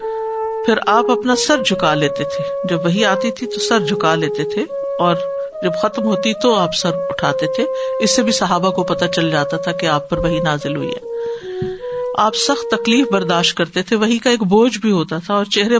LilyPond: \new Staff \with { instrumentName = "horn" } { \time 4/4 \tempo 4 = 142 a'2 gis'4 ais'8 c''8 | cis''2. c''4 | gis'2. cis''4~ | cis''4 dis''4 cis''4 dis''4 |
cis''4 c''2. | cis''1 | c''4 cis''8 b'8 ais'4 fis'4 | b'4 ais'2. | }